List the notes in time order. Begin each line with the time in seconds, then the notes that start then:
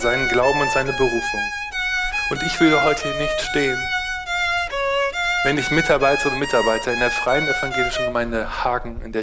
0.00 F#5
0.42 A5
0.86 G#5
1.71 F#5
2.12 G#5
2.35 F#5
2.56 F5
3.00 D#5
3.43 F#5
4.26 F5
4.70 C#5
5.12 F5
5.56 F#5
6.00 G#5
6.42 A#5
6.88 G#5
7.27 F#5
7.70 F5
7.92 D#5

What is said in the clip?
seinen Glauben und seine Berufung. Und ich würde heute hier nicht stehen, wenn ich Mitarbeiterinnen und Mitarbeiter in der freien evangelischen Gemeinde Hagen, in der